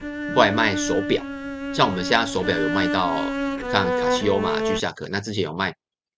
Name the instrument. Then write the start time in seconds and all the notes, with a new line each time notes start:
cello
0.01 D4
1.18 C#4
2.42 D4
2.99 C#4
3.61 B3
4.20 A3